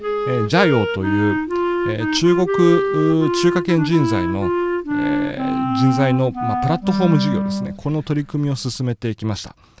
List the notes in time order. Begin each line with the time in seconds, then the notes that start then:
0.00 G#4
0.52 A#4
0.99 D#4
1.47 F4
1.95 D#4
2.21 F4
2.44 G4
3.16 F4
3.65 E4
3.76 D4
3.89 E4
4.37 F4
4.83 D4
5.35 C4
6.31 B3
6.79 G3